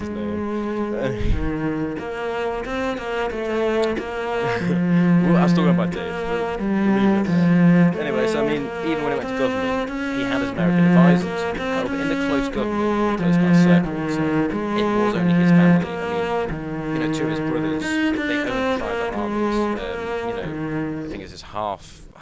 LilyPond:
\new Staff \with { instrumentName = "cello" } { \time 4/4 \tempo 4 = 91 gis2 dis4 ais4 | c'8 ais8 a4 ais4 f4~ | f4 ais4 g4 f4 | a4 ais4 c'4 cis'4 |
f4 ais8 c'8 cis'4 gis4 | f4 dis4 gis4 f4 | ais4 dis2 dis'8 d'8 | c'8 ais8 gis4 ais4 dis4 | }